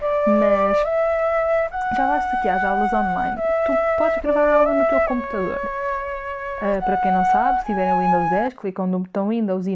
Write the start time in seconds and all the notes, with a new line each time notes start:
0.00 D5
0.84 E5
1.70 F#5
3.36 E5
4.24 D5
4.65 E5
5.07 C#5
6.78 F#5
7.63 G#5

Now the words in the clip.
Mas já basta que haja aulas online. Tu podes gravar a aula no teu computador. Uh, para quem não sabe, se tiverem o Windows 10, clicam no botão Windows e